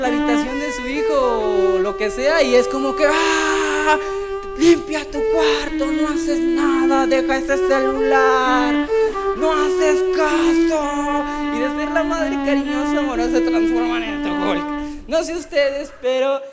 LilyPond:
\new Staff \with { instrumentName = "viola" } { \time 4/4 \tempo 4 = 128 d'4 b'4 a'8 g'8 fis'4 | g'1~ | g'2. a'4 | dis'4 e'2. |
fis'8 g'8 a'4 d'4 a'8 g'8 | fis'2 e'4 d'4~ | d'2 cis'4 d'4 | e'2 d'2 | }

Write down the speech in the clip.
la habitación de su hijo o lo que sea y es como que, ah, limpia tu cuarto, no haces nada, deja ese celular no haces caso. Y de ser la madre cariñosa, amorosa, se transforman en tu Hulk. No sé ustedes, pero